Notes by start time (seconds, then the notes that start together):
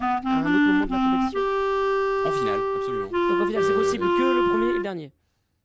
0.00 B3
0.22 C4
0.43 D4
0.87 C4
1.32 G4
3.09 F4
3.53 G4
3.97 F4